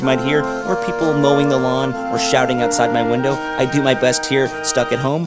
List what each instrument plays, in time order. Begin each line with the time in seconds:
0.00 bassoon A3, clarinet C4, oboe F4, flute C5
0.62 clarinet A#3, bassoon A#3, flute D5
1.90 bassoon A3, clarinet C4, flute F5
2.55 bassoon A#3, clarinet D4, oboe A#4
3.17 clarinet D#4, bassoon D#4, flute G5
4.47 clarinet A#4, oboe D#5